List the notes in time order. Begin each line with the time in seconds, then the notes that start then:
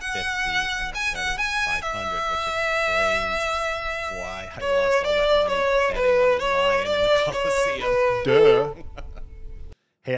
0.00 F#5
0.94 G#5
1.15 F#5
1.37 G#5
1.81 E5
4.60 C#5
5.04 D5
5.47 C#5
5.95 B4
6.39 C#5
6.85 D5
7.32 C#5
7.80 B4
8.27 A4